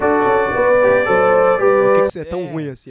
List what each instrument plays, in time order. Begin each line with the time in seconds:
0.00 tuba D4, trombone F#4, horn A4, trumpet D5
0.24 tuba C#4
0.53 tuba B3, horn B4
0.82 trombone G4
1.05 tuba F#3, trombone A4, horn C5
1.59 tuba G3, trombone G4, horn B4